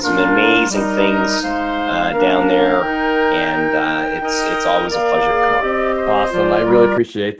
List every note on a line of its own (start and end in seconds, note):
0.00 0.68 A#2
0.00 0.70 D4
0.00 0.72 F4
0.00 0.70 A#4
0.68 1.38 G3
0.68 2.12 D#4
0.68 1.43 A#4
0.68 1.41 D#5
1.42 2.11 G#3
1.42 2.12 C5
1.42 2.80 F5
2.11 2.80 A#3
2.11 2.83 D4
2.11 4.22 A#4
2.80 4.19 D#3
2.80 4.21 D#4
2.80 4.89 G5
4.19 4.89 D#4
4.19 5.26 A#4
4.19 4.90 D#5
4.90 5.60 A#3
4.90 5.95 D5
4.90 5.61 F5
5.26 5.59 G#4
5.59 6.32 C4
5.59 6.29 G4
5.59 6.31 D#5
5.96 6.65 C5
6.29 6.65 F3
6.29 6.98 F4
6.29 6.98 D5
6.65 6.98 G3
6.65 6.98 A#4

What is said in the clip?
some amazing things uh, down there, and uh, it's it's always a pleasure to come on. Awesome. I really appreciate